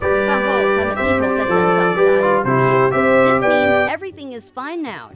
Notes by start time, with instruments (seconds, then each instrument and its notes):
0.00 tuba G3, trombone G4, horn B4, trumpet D5
0.95 tuba C4, horn C5, trumpet E5
1.21 trumpet D5
1.47 tuba F3, trombone A4
1.95 tuba G3, trombone G4, horn B4
2.21 trombone F4
2.44 tuba C3, trombone E4, horn G4, trumpet C5
2.90 tuba C4, trombone G4, horn C5, trumpet E5
3.40 tuba B3, horn D5, trumpet G5